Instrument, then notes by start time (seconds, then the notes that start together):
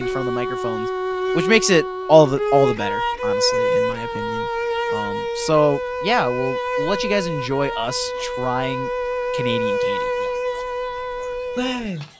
violin
0.00 F#4
2.37 G#4
2.78 A#4
3.18 B4
3.94 A#4
5.53 B4
7.48 A#4
7.87 B4